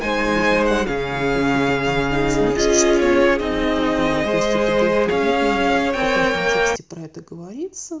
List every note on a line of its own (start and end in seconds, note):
0.00 0.85 G#3
0.00 0.85 D#4
0.00 0.87 C5
0.00 0.63 G#5
0.65 0.86 F#5
0.86 2.56 C#3
0.86 2.11 C#4
0.86 4.25 G#4
0.86 2.55 F5
2.11 2.53 D#4
2.55 3.39 C#4
2.55 3.39 F4
2.55 2.98 D#5
2.99 3.38 C#5
3.38 4.24 C4
3.38 4.24 D#4
3.38 5.07 D#5
4.24 5.08 G#3
4.24 5.93 G#4
4.24 5.08 C5
5.08 5.94 C#4
5.08 6.76 C#5
5.08 5.92 F5
5.92 6.34 C4
5.92 6.76 A#4
5.92 6.76 G5
6.34 6.76 A#3